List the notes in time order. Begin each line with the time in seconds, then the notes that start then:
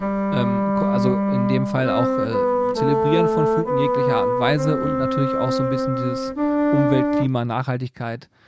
0.00 G3
1.83 C4
2.30 B3
2.74 A3
3.64 B3
4.55 C4
6.35 D4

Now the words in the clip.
Ähm, also in dem Fall auch äh, Zelebrieren von Food in jeglicher Art und Weise und mhm. natürlich auch so ein bisschen dieses Umwelt, Klima, Nachhaltigkeit